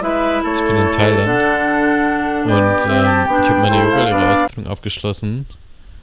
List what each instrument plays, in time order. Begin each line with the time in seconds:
0.00 bassoon G#3, clarinet E4, oboe B4, flute E5
0.42 bassoon A3, oboe A4, flute C#5
1.23 bassoon D3, clarinet D4, flute F#5
2.46 bassoon B3, oboe G4, flute D5
2.84 clarinet C4, bassoon C4, flute E5
3.05 flute A5
3.25 bassoon B3, clarinet D4, flute G5
3.66 bassoon A3, clarinet E4, oboe C5
3.90 flute F5
4.10 bassoon B3, clarinet D4, oboe D5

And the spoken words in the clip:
Ich bin in Thailand und ähm, ich habe meine Yogalehrerausbildung abgeschlossen